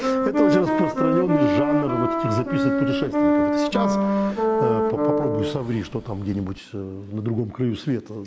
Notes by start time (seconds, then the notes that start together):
0.00 C4
0.32 D4
0.64 D#4
0.94 C4
1.26 D4
1.86 E4
2.44 C#4
3.11 D4
3.72 G3
4.35 A3
4.93 D3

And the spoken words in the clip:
Это очень распространенный жанр вот этих записок путешественников. Это сейчас Э, попробую соври, что там где-нибудь э, на другом краю света.